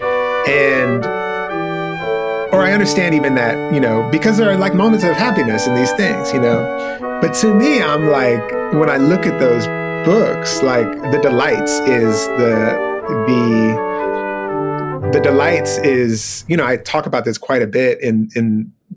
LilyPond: <<
  \new Staff \with { instrumentName = "trumpet" } { \time 4/4 \tempo 4 = 120 d''4 e''4 fis''4 g''4~ | g''4 fis''2.~ | fis''4. g''8 a''4 g''4 | fis''2 dis''2~ |
dis''2 e''2~ | e''2 a''8 g''8 fis''4 | e''4 d''4 cis''4 d''8 cis''8 | b'4 a'4 g'2 | }
  \new Staff \with { instrumentName = "horn" } { \time 4/4 b'4 cis''4 d''2 | cis''4 a'2.~ | a'2. b'4 | cis''2 b'2~ |
b'1~ | b'2 a'2~ | a'8 g'8 f'8 g'8 a'2~ | a'8 g'4 fis'8 d'2 | }
  \new Staff \with { instrumentName = "trombone" } { \time 4/4 fis'4 g'4 a'4 g'4 | e'4 d'2.~ | d'2 e'4 d'4 | cis'2 fis'2 |
gis'4 a'8 fis'8 gis'2~ | gis'2 e'4 d'4 | cis'4 d'4 e'4 d'4~ | d'4.~ d'16 c'16 b2 | }
  \new Staff \with { instrumentName = "tuba" } { \time 4/4 b4 a8 g8 fis4 e4 | a4 d2.~ | d4 d'4 cis'4 b4 | ais2 b4 a4 |
gis4 b4 e2~ | e4 e'8 d'8 cis'4 d'4 | a4 ais4 a8 g8 fis4 | g4 d4 g,2 | }
>>